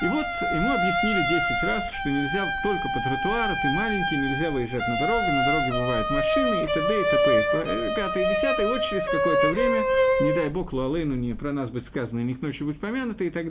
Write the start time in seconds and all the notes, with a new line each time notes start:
0.00 F5
1.92 G5
4.78 F5
5.70 D#5
6.67 D5
7.65 D#5
9.06 C#5
9.55 C5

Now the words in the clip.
И вот ему объяснили 10 раз, что нельзя только по тротуару, ты маленький, нельзя выезжать на дорогу, на дороге бывают машины и т.д. и т.п. Э, пятое и десятое, вот через какое-то время, не дай бог, Луалейну не про нас быть сказано, ни ночью быть помянуто, и так